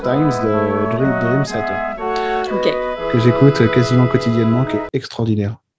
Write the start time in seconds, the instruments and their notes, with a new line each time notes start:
0.00 bassoon G#3, clarinet B3, oboe E4, flute B4
0.49 clarinet A3, bassoon A3, flute C#5
0.98 bassoon F#3, oboe F#4, flute D#5
1.46 bassoon G#3, clarinet B3, oboe G#4, flute E5
1.96 bassoon A3, clarinet F#4, oboe C#5, flute F#5
2.46 bassoon B3, oboe B4, flute D#5
2.95 bassoon E3, clarinet G#4, flute E5
4.40 bassoon E4
4.65 bassoon D#4